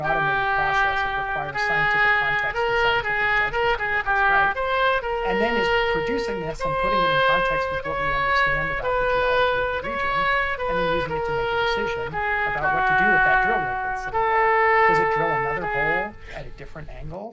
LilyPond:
\new Staff \with { instrumentName = "oboe" } { \time 4/4 \tempo 4 = 119 g'2. gis'4~ | gis'4 ais'4 gis'4 ais'8 gis'8 | g'4 c''4 ais'2~ | ais'4 c''2~ c''8 cis''8~ |
cis''4. b'2 cis''8~ | cis''4 b'4 ais'2 | gis'4 fis'2. | a'2. gis'4 | }